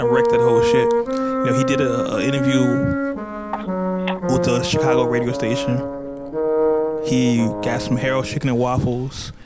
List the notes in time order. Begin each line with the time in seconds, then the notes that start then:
0.00 A#3
1.04 C4
2.11 C#4
3.15 G#3
3.65 F#3
4.21 F3
4.71 D#3
5.27 C#3
6.31 D#3
7.34 G#2